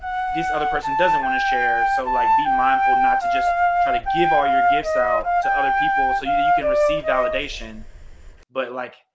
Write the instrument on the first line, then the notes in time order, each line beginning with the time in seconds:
flute
0.00 F#5
0.83 A5
1.22 G5
2.05 A5
2.45 G5
3.21 F5
4.05 G5
4.41 F5
4.82 D#5
5.23 F5
5.42 G5
6.24 F5
6.61 D5
7.02 D#5